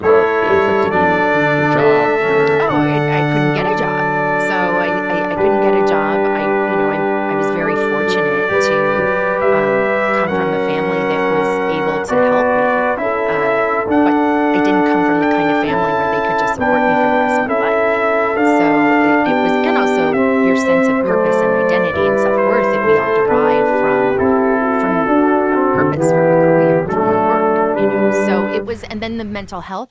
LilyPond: <<
  \new Staff \with { instrumentName = "trumpet" } { \time 4/4 \tempo 4 = 67 cis''4 d''4 e''4 fis''4 | d''2 b'2~ | b'8 d''2 e''4 fis''8~ | fis''4. d''4 e''4 fis''8~ |
fis''4 g''8 a''4 g''4 e''8~ | e''8 f''4 g''4 e''4 d''8~ | d''4 c''4 b'4 a'4~ | a'4 g'4 a'4 b'4 | }
  \new Staff \with { instrumentName = "horn" } { \time 4/4 a'1~ | a'2 g'2~ | g'8 a'4 b'2 ais'8~ | ais'4. b'4 a'4.~ |
a'2~ a'8 b'4 a'8~ | a'4. g'4. c''4~ | c''8 b'4 a'4 g'4 fis'16 e'16 | fis'4 e'4 d'2 | }
  \new Staff \with { instrumentName = "trombone" } { \time 4/4 e'4 d'4. cis'8 d'4~ | d'1~ | d'4. g'2 cis'8~ | cis'4. fis'4 e'4 d'8~ |
d'4. e'4 d'4 e'8~ | e'8 d'2 c'4 a8~ | a8 e'4. d'4 e'4 | d'8 c'8 b4 a4 g4 | }
  \new Staff \with { instrumentName = "tuba" } { \time 4/4 a8 g8 fis8 d8 a4 d4 | fis2 g2~ | g4 fis8 g8 fis8 g4 fis8~ | fis4. b4 cis'4 d'8~ |
d'4. cis'4 b4 cis'8~ | cis'8 d'4 b4 c'4 fis8~ | fis8 g4 a8 b4 c'4 | d'8. d16 e4 fis4 g4 | }
>>